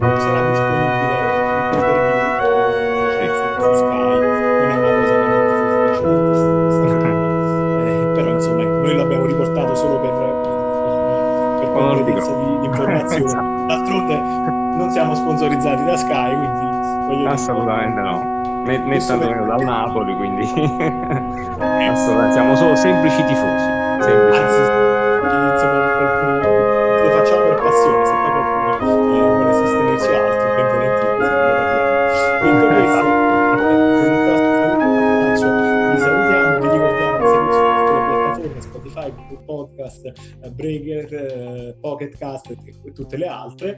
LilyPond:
<<
  \new Staff \with { instrumentName = "trumpet" } { \time 4/4 \tempo 4 = 50 dis''4. e''8 fis''4 dis''4~ | dis''4 e''2. | fis''1~ | fis''1~ |
fis''2 gis''2 | fis''4 f''4 dis''4 cis''4 | dis''2 f''2 | fis''4 gis''8 fis''8 f''8 dis''8 cis''4 | }
  \new Staff \with { instrumentName = "horn" } { \time 4/4 b'2 cis''4 b'4~ | b'1~ | b'2. dis''4~ | dis''1~ |
dis''1 | c''4 cis''4 c''4 ais'4 | gis'8 ais'8 c''4 cis''4 ais'4~ | ais'4 gis'2 ais'4 | }
  \new Staff \with { instrumentName = "trombone" } { \time 4/4 fis'2.~ fis'8 gis'8 | a'4 gis'2. | dis'2. fis'4~ | fis'1~ |
fis'2 dis'2 | gis'2. f'4 | dis'4 gis'2 fis'8 f'8 | dis'2 cis'8 dis'8 f'4 | }
  \new Staff \with { instrumentName = "tuba" } { \time 4/4 b,4 b4 ais4 b4~ | b4 e2. | b1~ | b1~ |
b2 c'2 | gis4 cis'4 gis4 ais4 | c'4 gis4 cis'4 d'4 | dis'4 c'4 cis'4 ais4 | }
>>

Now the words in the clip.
sarà disponibile in pay per view eh, diciamo, sì. su, su, Sky. Non è una cosa che a noi tifosi piace tantissimo questa figura, eh, però insomma ecco, noi l'abbiamo riportato solo per, per, per completezza di, di, informazione. esatto. D'altronde non siamo sponsorizzati da Sky, quindi Assolutamente dire, no. Né, né tanto dal Napoli, quindi assolutamente. siamo solo semplici tifosi. Semplici Anzi, tifosi insomma qualcuno lo facciamo per passione, se poi qualcuno eh, vuole sostenerci altro, ben volentieri, insomma ne parliamo. Detto questo, con un grosso saluto, un abbraccio, vi salutiamo, vi ricordiamo di seguirci su tutte le piattaforme, Spotify, Google Podcast, eh, Breaker, eh, Pocket Cast e tutte le altre,